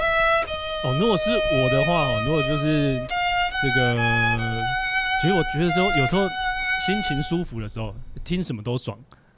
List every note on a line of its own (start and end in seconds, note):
0.00 0.43 E5
0.47 3.08 D#5
3.10 3.51 F5
3.51 3.94 F#5
3.96 4.38 G#5
4.38 5.67 F#5
5.67 6.11 F5
6.13 7.43 F#5